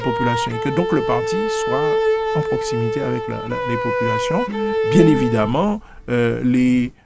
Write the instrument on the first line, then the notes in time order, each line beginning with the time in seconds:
violin
0.00 A#4
0.50 A4
3.49 B4
4.52 A4